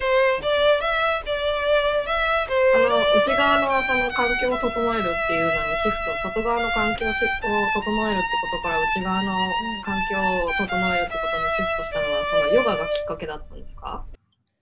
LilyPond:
\new Staff \with { instrumentName = "violin" } { \time 4/4 \tempo 4 = 146 c''4 d''4 e''4 d''4~ | d''4 e''4 c''4 d''4 | e''4 g''4 fis''4 e''4~ | e''1 |
f''4 g''4 a''4 ais''4~ | ais''4 a''4 ais''2 | a''4. g''8 f''4 e''4~ | e''4 d''2. | }